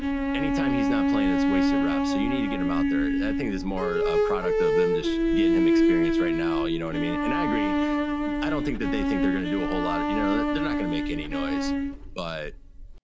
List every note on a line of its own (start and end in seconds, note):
0.00 3.77 C#4
3.77 4.40 G#4
4.41 5.03 A4
5.03 6.91 E4
6.91 8.80 D4
8.80 9.43 C#4
9.43 11.29 D4
11.29 11.93 C#4